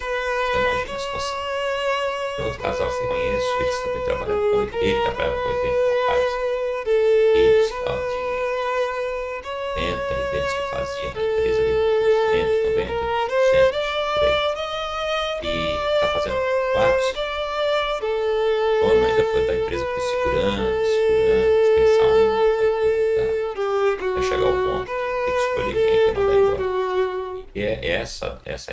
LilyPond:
\new Staff \with { instrumentName = "violin" } { \time 4/4 \tempo 4 = 70 b'4 cis''2 b'4~ | b'4 gis'8 ais'8 b'2 | a'4 b'2 cis''4~ | cis''4 a'2 ais'8 c''8 |
d''4 dis''4 d''4 c''4 | d''4 a'2 b'4 | a'2.~ a'8 g'8 | fis'4 b'4 a'8 g'8 fis'4 | }